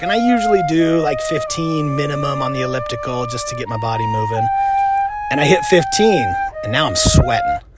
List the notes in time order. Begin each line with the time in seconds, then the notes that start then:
0.00 F5
0.76 D#5
1.47 D5
3.64 A#5
4.35 G5
5.07 G#5
5.78 G5
6.52 D#5
7.22 F5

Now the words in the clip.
and I usually do like 15 minimum on the elliptical just to get my body moving. And I hit 15, and now I'm sweating.